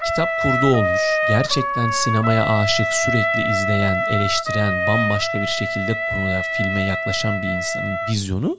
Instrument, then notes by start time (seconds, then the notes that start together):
trumpet
0.00 E5
0.73 D#5
1.49 C#5
2.23 E5
4.45 D#5
5.19 E5